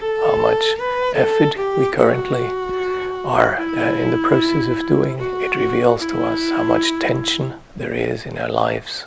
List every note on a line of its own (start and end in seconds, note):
0.00 0.78 A4
0.78 1.14 B4
1.14 1.54 A4
1.56 1.96 G4
1.99 3.57 F#4
3.57 5.17 E4
5.19 5.99 F#4
5.99 7.59 E4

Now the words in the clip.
how much effort we currently are uh, in the process of doing. It reveals to us how much tension there is in our lives